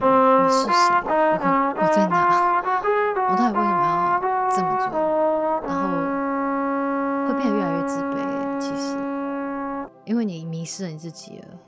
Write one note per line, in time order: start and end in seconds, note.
0.00 0.67 C4
0.67 1.02 F4
1.08 1.40 D#4
1.40 1.75 C#4
1.76 2.10 D#4
2.10 2.63 F4
2.64 2.82 F#4
2.83 3.15 G#4
3.15 3.51 F#4
3.55 4.21 F4
4.21 4.92 F#4
4.92 5.62 D#4
5.64 9.88 C#4